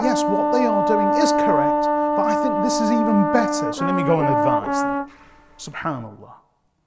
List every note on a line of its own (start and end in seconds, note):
0.00 3.76 D4
3.76 4.18 C#4
4.20 4.62 D4
4.65 5.07 C#4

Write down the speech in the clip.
yes, what they are doing is correct, but I think this is even better, so let me go and advise them. Subhanallah.